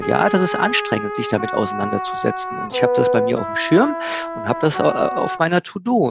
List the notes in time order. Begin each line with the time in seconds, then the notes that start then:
0.00 G#4
1.36 F#4
2.71 B3
3.35 E4
4.73 F#4